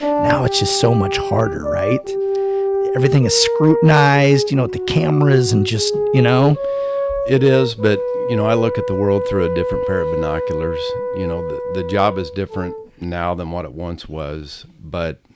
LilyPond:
\new Staff \with { instrumentName = "horn" } { \time 4/4 \tempo 4 = 149 d'4 g'2. | d''4 g'2. | ais'2~ ais'16 gis'4 fis'8.~ | fis'2~ fis'16 gis'4.~ gis'16~ |
gis'16 cis''2 ais'4 b'8.~ | b'1~ | b'1~ | b'2. a'4 | }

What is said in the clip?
now it's just so much harder, right? Everything is scrutinized, you know, with the cameras and just, you know, It is, but you know, I look at the world through a different pair of binoculars. You know, the the job is different now than what it once was, but